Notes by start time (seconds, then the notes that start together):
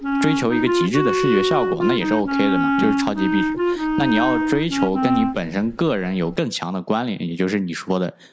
0.00 C#4
0.46 D#4
0.65 F4
0.91 F#4
1.77 F4
1.98 D#4
2.24 C#4
3.13 D#4
3.55 F4
3.76 D#4
4.67 C#4
4.90 C4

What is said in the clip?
追求一个极致的视觉效果，那也是 OK 的嘛，就是超级壁纸。那你要追求跟你本身个人有更强的关联，也就是你说的，